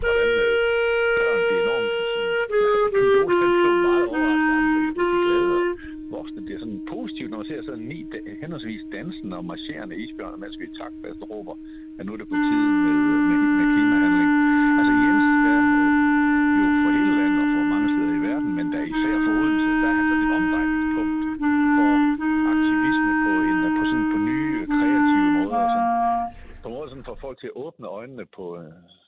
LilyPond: \new Staff \with { instrumentName = "clarinet" } { \time 4/4 \tempo 4 = 73 ais'2. gis'8 g'8 | f'4 dis'4 f'4 dis'4~ | dis'1~ | dis'2. d'4~ |
d'1~ | d'2. dis'4~ | dis'2 d'4 dis'4~ | dis'2 d'4 ais4 | }